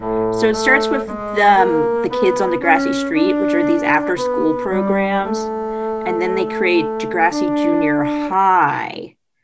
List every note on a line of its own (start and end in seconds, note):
0.00 0.52 A2
0.52 1.04 A3
1.07 1.56 G#3
1.56 2.08 A#3
2.09 2.60 B3
2.60 3.12 C#4
3.13 4.15 D4
4.15 4.67 B3
4.70 5.22 G3
5.23 7.29 A3
7.29 8.33 D4